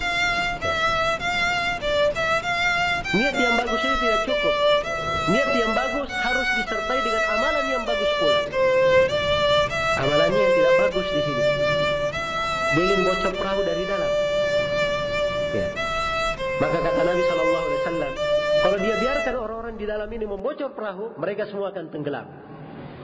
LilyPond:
\new Staff \with { instrumentName = "violin" } { \time 4/4 \tempo 4 = 99 f''4 e''4 f''4 d''8 e''8 | f''4 g''8 f''8 e''4 d''4 | e''2 fis''4 e''4~ | e''4 d''4 c''4 d''4 |
e''8 d''8 c''4 d''2 | e''2 d''2~ | d''2 e''4 c''4~ | c''2 d''4 e''4 | }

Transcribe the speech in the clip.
Ya. Niat yang bagus itu tidak cukup. Niat yang bagus harus disertai dengan amalan yang bagus pula. Amalannya yang tidak bagus di sini. Dia ingin bocor perahu dari dalam. Ya. Maka kata Nabi Shallallahu Alaihi Wasallam, kalau dia biarkan orang-orang di dalam ini membocor perahu, mereka semua akan tenggelam.